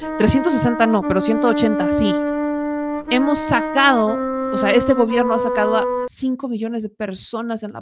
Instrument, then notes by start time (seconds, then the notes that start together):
bassoon
0.00 D#4
1.00 D4
3.06 D#4
4.05 C4
5.07 B3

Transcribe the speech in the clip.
360 no, pero 180 sí. Hemos sacado, o sea, este gobierno ha sacado a 5 millones de personas en la